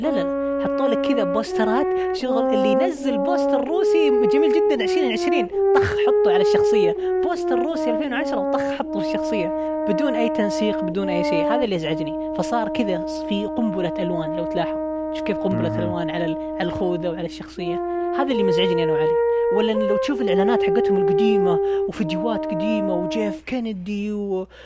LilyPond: \new Staff \with { instrumentName = "horn" } { \time 4/4 \tempo 4 = 82 cis'2 fis'4 c'4 | cis'4 gis'4. fis'8 f'8 g'8 | gis'4. fis'8 f'8 dis'8 cis'4 | dis'2. d'4 |
dis'1~ | dis'1 | f'4 ais'2 c''8 g'8~ | g'2 dis'2 | }